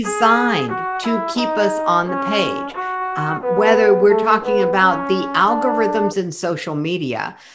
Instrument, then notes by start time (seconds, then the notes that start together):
trombone
0.04 G#4
0.69 F#4
1.04 E4
1.37 D#4
2.05 C#4
2.75 F#4
3.41 B3
4.07 A3
4.44 B3
4.80 C#4
5.45 D4